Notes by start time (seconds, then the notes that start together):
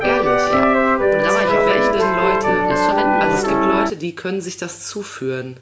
0.00 B3 G4 D5 G5
0.25 F#5
0.51 C4 E5
0.74 C5
0.98 G3 B4 D5
1.47 G#3 E4 E5
1.69 D5
1.95 A3 A4 C5
2.21 G3
2.43 F#3 D4 D5
2.70 C5
2.90 G3 G4 B4
3.31 F#4
3.42 C#4 E4 A4